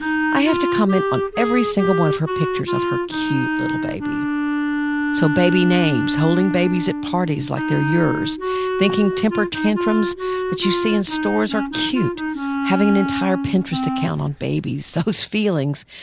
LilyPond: \new Staff \with { instrumentName = "clarinet" } { \time 4/4 \tempo 4 = 136 dis'4 f'4 g'4 gis'4 | g'4 fis'4 f'4 dis'4~ | dis'4 d'2.~ | d'1~ |
d'4 dis'2 fis'4~ | fis'4 f'8 dis'8 f'4 fis'4 | f'4 dis'4 cis'8 dis'8 f'8 dis'8 | cis'2. c'4 | }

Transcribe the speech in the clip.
I have to comment on every single one of her pictures of her cute little baby. So baby names, holding babies at parties like they're yours, thinking temper tantrums that you see in stores are cute, having an entire Pinterest account on babies, those feelings